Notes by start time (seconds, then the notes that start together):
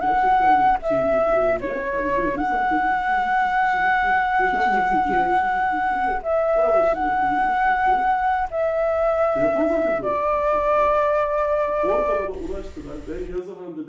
0.00 F#5
0.81 E5
1.60 C#5
2.37 F#5
6.22 E5
6.94 F#5
8.50 E5
10.02 D5